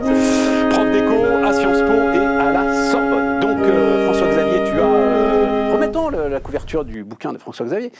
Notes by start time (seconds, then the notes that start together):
0.00 C4 D#4 G#4 D#5
1.19 C#4 F5
3.56 G3 A#4 D#5
4.73 G#3 C4 G#4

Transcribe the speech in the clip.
Salut Prof d'éco à Sciences Po et à la Sorbonne. Donc euh, François-Xavier, tu as... Euh, remettons la couverture du bouquin de François-Xavier.